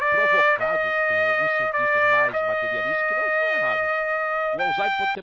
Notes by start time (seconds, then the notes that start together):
0.00 D5
0.59 D#5
1.72 D5
2.32 D#5
4.58 G5